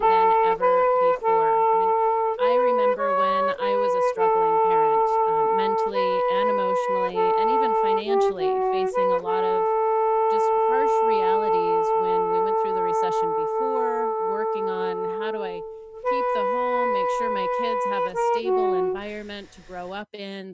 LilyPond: \new Staff \with { instrumentName = "saxophone" } { \time 4/4 \tempo 4 = 101 a'4 b'4 a'2 | b'4 cis''4 b'4 a'4~ | a'2 b'2 | a'4. g'8 fis'4 b'8 a'8~ |
a'1~ | a'1~ | a'2. b'4~ | b'2~ b'8 ais'8 fis'4 | }